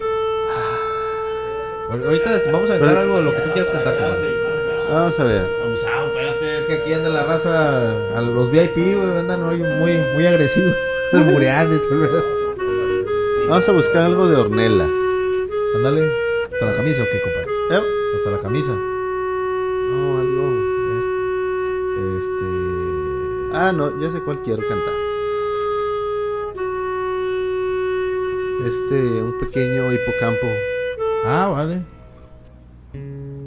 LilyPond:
\new Staff \with { instrumentName = "clarinet" } { \time 4/4 \tempo 4 = 61 a'2 ais'2~ | ais'1~ | ais'4.~ ais'16 c''2 gis'16~ | gis'8. fis'8 gis'8 ais'8 gis'8 fis'4 gis'16~ |
gis'16 ais'8 b'4 gis'4 fis'4~ fis'16~ | fis'1~ | fis'4 gis'2 fis'4~ | fis'2 b'4. a'8 | }